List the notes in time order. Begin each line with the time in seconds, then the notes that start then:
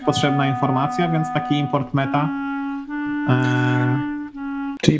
0.00 B3
1.95 C#4
2.87 D4
4.32 C#4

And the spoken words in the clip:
potrzebna informacja, więc taki import meta. e, Czyli